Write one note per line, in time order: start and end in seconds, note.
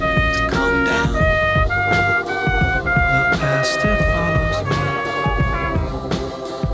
0.00 0.53 D#5
0.54 1.10 A#4
1.13 1.69 D#5
1.69 2.25 F5
2.27 2.84 F#5
2.85 3.39 F5
3.39 4.64 D#5
4.64 5.78 C#5